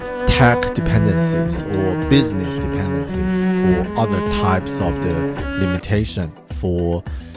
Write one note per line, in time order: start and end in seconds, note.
0.00 0.76 B3
0.76 1.53 E3
1.57 2.31 D#3
2.31 3.08 C#3
3.08 3.85 F#3
3.85 4.58 G#3
4.58 5.35 C#3
5.42 5.79 C#4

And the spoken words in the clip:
tech dependencies or business dependencies or other types of the limitation for